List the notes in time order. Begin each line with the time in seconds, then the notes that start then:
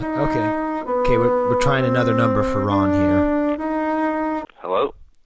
0.00 D#4
0.85 B3
1.77 C4
2.69 D4
3.57 D#4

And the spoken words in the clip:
Okay. Okay, we're, we're trying another number for Ron here. Hello?